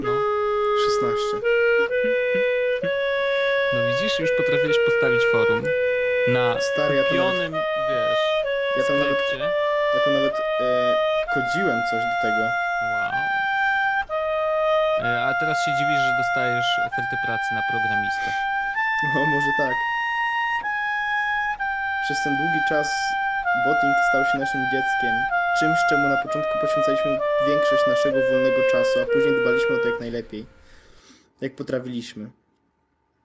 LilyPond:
\new Staff \with { instrumentName = "clarinet" } { \time 4/4 \tempo 4 = 64 gis'4. ais'8 b'4 cis''4~ | cis''8 b'8 ais'4 b'4 cis''4 | dis''4 cis''4 d''4 dis''4 | f''2 g''4 dis''4 |
f''2 g''2 | a''4 ais''4 gis''4 g''4~ | g''4 f''4 g''4 f''4 | dis''4 d''4 c''4 ais'4 | }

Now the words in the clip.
No. 16. No widzisz, już potrafiłeś postawić forum na Stary, ja nawet, wiesz, ja tam nawet, ja tam nawet e, kodziłem coś do tego. Wow. E, A teraz się dziwisz, że dostajesz oferty pracy na programistę. No, może tak. Przez ten długi czas botting stał się naszym dzieckiem. Czymś, czemu na początku poświęcaliśmy większość naszego wolnego czasu, a później dbaliśmy o to jak najlepiej. Jak potrafiliśmy.